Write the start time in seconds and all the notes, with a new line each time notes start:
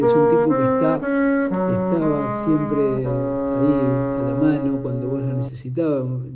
0.00 A#3
0.48 C4
1.01 C#4
1.50 F#3
1.99 G#3
3.03 C#3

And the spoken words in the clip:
Es un tipo que está, estaba siempre ahí a la mano cuando vos lo necesitabas.